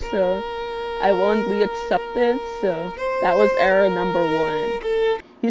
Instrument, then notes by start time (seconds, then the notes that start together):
violin
0.02 A#4
2.97 C5
3.70 A#4
4.82 A4